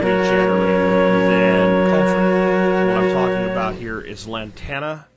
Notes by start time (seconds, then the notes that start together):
0.00 F#3 F#4 A#4 C#5
0.48 C#4
1.84 F#4